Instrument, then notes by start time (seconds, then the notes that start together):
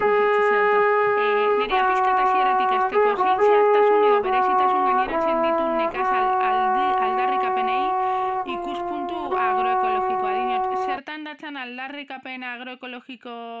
trombone
0.00 G#4
1.70 F#4
2.92 G#4
3.17 F#4
3.38 G#4
4.23 F#4
5.09 E4
5.94 F#4
8.46 F4
9.30 F#4